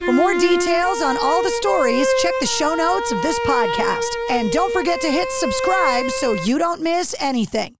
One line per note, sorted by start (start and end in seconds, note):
0.00 0.81 F4
0.82 1.63 A#4
1.63 2.44 C5
2.44 4.85 A#4
4.85 6.47 C5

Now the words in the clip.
For more details on all the stories, check the show notes of this podcast. And don't forget to hit subscribe so you don't miss anything.